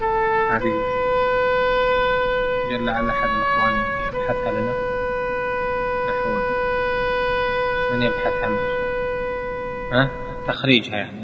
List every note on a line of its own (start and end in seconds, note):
0.00 0.59 A4
0.59 2.94 B4
2.94 4.11 C#5
4.12 10.56 B4